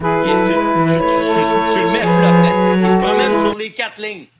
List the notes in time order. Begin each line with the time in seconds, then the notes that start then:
0.00 E3 E4 G#4 B4
0.24 F#3 A4
0.50 G#3 B4
0.75 E3
0.99 A3 C#5
1.25 A4
2.00 F3 G#4 B4
2.51 F#3
2.78 F#4 A4
3.03 G#3 G#4 B4
3.27 E4